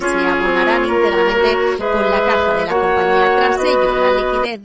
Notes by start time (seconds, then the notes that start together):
0.00 C#4 F4 G#4 C#5
0.43 C4
0.87 A#3 A#4
1.35 F#4
1.77 G#3 G#4 B4 E5
2.68 A#3 F#4 C#5 F#5
3.57 B3 B4 D#5